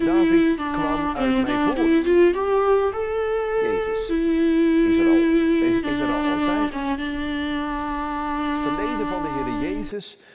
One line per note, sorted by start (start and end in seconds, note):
0.00 0.58 E4
0.58 1.16 D4
1.16 1.45 C4
1.46 1.75 D4
1.76 2.04 E4
2.04 2.34 F4
2.34 2.92 G4
2.93 4.09 A4
4.09 5.83 E4
5.83 6.70 D4
6.72 6.97 C#4
6.97 9.89 D4